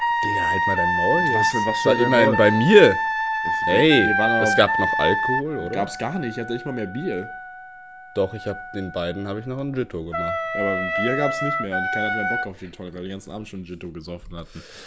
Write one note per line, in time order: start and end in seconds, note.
0.00 0.76 A#5
0.76 1.52 A5
1.52 2.30 A#5
2.32 3.87 A5
3.89 4.66 G5
4.66 5.44 A5
5.44 10.11 F#5
10.11 11.67 E5
11.71 12.49 F#5